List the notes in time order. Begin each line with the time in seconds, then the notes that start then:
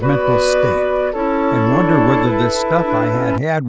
0.00 B3 F#4 B4 D5
1.12 C#4 E4 A4 C#5
1.69 D4
2.26 E4 B4
2.83 D4
3.13 C#4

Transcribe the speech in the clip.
mental state and wonder whether the stuff I had had